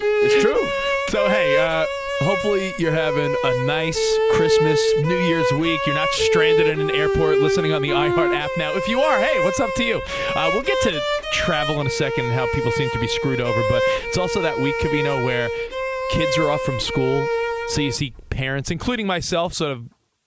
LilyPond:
\new Staff \with { instrumentName = "violin" } { \time 4/4 \tempo 4 = 107 gis'4 cis''4 c''4 cis''4~ | cis''4 b'2 a'4~ | a'4 b'4 cis''4 a'4 | g'2 f'4 c''4~ |
c''2 cis''4 c''8 d''8 | dis''4 ais'2. | c''4 ais'2. | c''2 ais'2 | }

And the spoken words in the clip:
It's true. So hey, uh, hopefully you're having a nice Christmas, New Year's week. You're not stranded in an airport listening on the iHeart app now. If you are, hey, what's up to you? Uh, we'll get to travel in a second and how people seem to be screwed over, but it's also that week, Covino, where kids are off from school. So you see parents, including myself, sort of